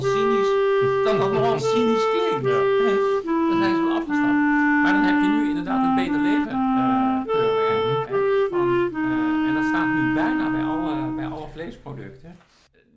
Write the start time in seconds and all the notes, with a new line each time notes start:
0.00 G4
1.60 A4
2.41 G4
3.23 E4
4.05 D4
5.65 C4
6.05 D4
6.48 C4
7.25 A4
8.09 G4
8.50 F4
8.90 D#4